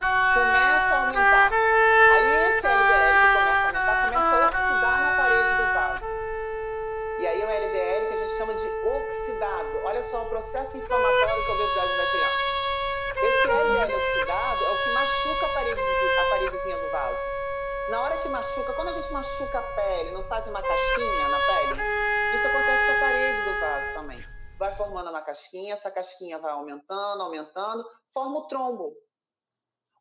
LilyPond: \new Staff \with { instrumentName = "oboe" } { \time 4/4 \tempo 4 = 80 fis'4. g'8 a'4. g'8~ | g'4 fis'8 e'8 fis'2 | a'1~ | a'2~ a'8 b'8 cis''4~ |
cis''4. c''8 ais'8 c''8 cis''4~ | cis''4 c''4 cis''2~ | cis''2.~ cis''8 c''8 | cis''4 gis'2. | }